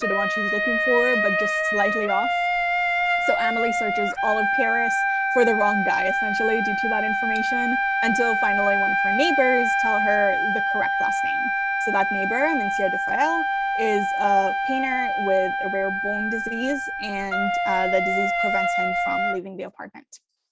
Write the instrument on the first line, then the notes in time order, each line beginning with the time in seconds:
trumpet
0.01 D#5
2.07 F5
4.15 G5
17.30 F5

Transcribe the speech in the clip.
to the one she's looking for, but just slightly off. So Amelie searches all of Paris for the wrong guy, essentially, due to that information, until finally one of her neighbors tell her the correct last name. So that neighbor, Monsieur Dufayel, is a painter with a rare bone disease, and uh, the disease prevents him from leaving the apartment.